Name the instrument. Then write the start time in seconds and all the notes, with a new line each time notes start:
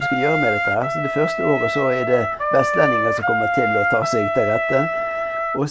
trumpet
0.00 F5
0.82 E5
2.39 D5
3.21 F5
4.01 E5